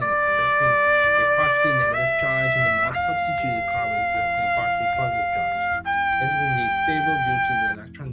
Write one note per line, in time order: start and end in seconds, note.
0.00 1.93 D5
1.93 2.89 E5
2.93 5.84 F5
5.84 7.75 G5